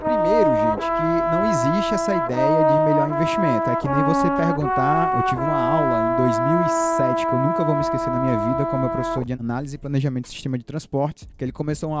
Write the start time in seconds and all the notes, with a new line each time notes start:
0.00 D#4
0.78 E4
2.31 D#4
3.08 E4
3.83 C#4
4.60 F#4
5.36 E4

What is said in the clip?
Primeiro, gente, que não existe essa ideia de melhor investimento. É que nem você perguntar. Eu tive uma aula em 2007 que eu nunca vou me esquecer na minha vida, com meu professor de análise e planejamento do sistema de transportes, que ele começou uma